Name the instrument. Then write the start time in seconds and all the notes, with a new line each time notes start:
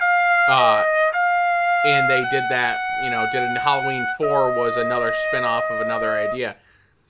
trumpet
0.00 F5
0.57 D#5
1.13 F5
2.22 F#5
4.21 D#5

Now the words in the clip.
Uh, and they did that, you know, did a Halloween 4 was another spin off of another idea.